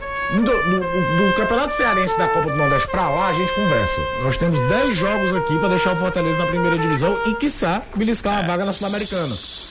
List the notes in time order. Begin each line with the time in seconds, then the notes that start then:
0.00 C#5
0.41 D5
0.80 C5
1.67 D5
2.06 A4
2.47 D5
2.87 C5
4.53 B4
4.96 C5
5.33 A#4
6.16 C5
6.55 A#4
6.76 A4
7.01 A#4